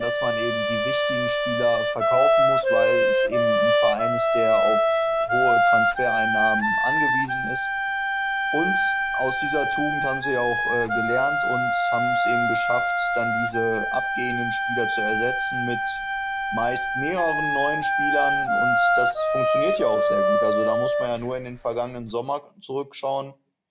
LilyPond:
\new Staff \with { instrumentName = "clarinet" } { \time 4/4 \tempo 4 = 91 d''2. e''4 | c''4 d''4 e''2 | f''4 g''4 a''4 g''4~ | g''2.~ g''8 gis''8~ |
gis''8 f''2.~ f''8~ | f''8 g''2.~ g''8~ | g''2 gis''4 g''4 | f''4 dis''4 d''2 | }